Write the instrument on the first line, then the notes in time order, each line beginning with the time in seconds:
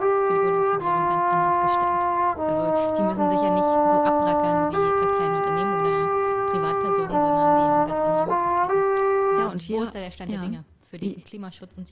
trombone
0.00 G4
0.79 F4
2.37 D#4
3.16 D4
4.72 G4
7.11 D4
7.88 D#4
8.29 F4
8.68 G4